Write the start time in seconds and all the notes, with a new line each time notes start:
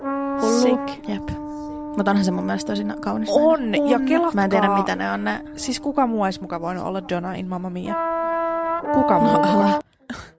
0.00 C#4
0.96 D4
7.85 E4
8.83 D4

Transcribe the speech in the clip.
Hullu. Sick. Jep. Mutta onhan se mun mielestä tosi kaunis. On, nainen. ja kelatkaa. Mä en tiedä, mitä ne on ne. Siis kuka muu olisi muka voinut olla Donna in Mamma Mia? Kuka muu No, ala.